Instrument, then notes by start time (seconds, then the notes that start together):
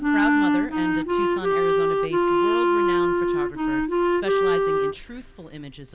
clarinet
0.00 D4
0.68 D#4
1.05 F4
1.41 G4
2.09 F4
3.54 D#4
3.88 F4
4.23 G4